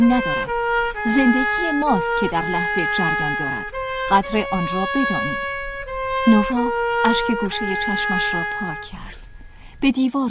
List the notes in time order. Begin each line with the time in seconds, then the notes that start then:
0.00 C5
0.47 A#4
0.94 G#4
1.86 A#4
2.33 G#4
3.72 C5
4.22 C#5
5.86 C5
6.55 A#4
7.50 G#4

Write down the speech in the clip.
ندارد. زندگی ماست که در لحظه جریان دارد. قدر آن را بدانید. نووا اشک گوشه چشمش را پاک کرد. به دیوار